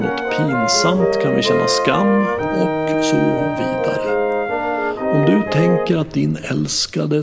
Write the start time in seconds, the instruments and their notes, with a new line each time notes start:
0.00 tuba A#3, trombone C#4, horn A#4, trumpet F#5
0.23 trombone D#4, horn C5
0.47 trombone F4, horn C#5, trumpet F5
0.72 tuba G#3
0.96 tuba G3, trombone A#3, trumpet D#5
1.43 tuba A3, trombone F4, horn C5
1.88 tuba A#3, horn A#4, trumpet D5
2.38 tuba D#3, trombone D#4, trumpet G5
2.85 tuba D#4
3.35 tuba D4
3.55 tuba C4, horn C5
3.77 tuba A#3
4.03 tuba G#3, trumpet F5
4.48 tuba A#3, trombone D4, horn A#4
4.73 horn G#4
4.96 tuba C4, trombone D#4, horn G4, trumpet D#5
5.21 tuba A#3
5.45 tuba G#3, trombone G#4, horn C5
5.68 tuba A#3